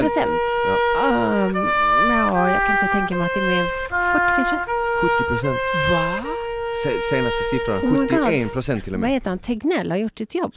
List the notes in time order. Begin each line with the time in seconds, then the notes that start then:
0.00 A#4
1.53 D5
2.33 G4
3.11 C5
3.90 F4
4.66 A#4
5.43 C5
6.23 A#4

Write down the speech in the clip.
I procent? Ja. Um, ja, jag kan inte tänka mig att det är mer än 40 kanske. 70 procent. Va? Se- Senaste siffran, Oh my God. 71 procent till och Vad med. heter han? Tegnell har gjort sitt jobb.